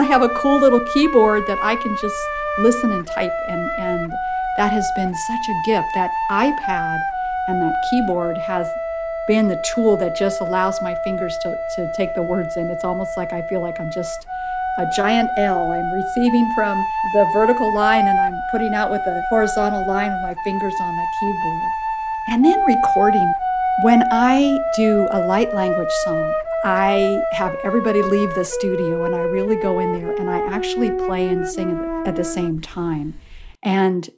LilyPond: \new Staff \with { instrumentName = "flute" } { \time 4/4 \tempo 4 = 59 d''4 cis''4 d''4 e''4 | fis''4 a''4. g''8 fis''4 | e''1~ | e''2 fis''2 |
a''4. g''8 fis''2 | a''2 g''4 fis''4 | e''4 dis''4 e''4 cis''4 | b'4 a'8 gis'8 fis'4 e'4 | }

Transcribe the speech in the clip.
I have a cool little keyboard that I can just listen and type and and that has been such a gift. That iPad and that keyboard has been the tool that just allows my fingers to to take the words in. It's almost like I feel like I'm just a giant L. I'm receiving from the vertical line and I'm putting out with a horizontal line with my fingers on the keyboard. And then recording. When I do a light language song, I have everybody leave the studio and I really go in there and I actually play and sing at the, same time. And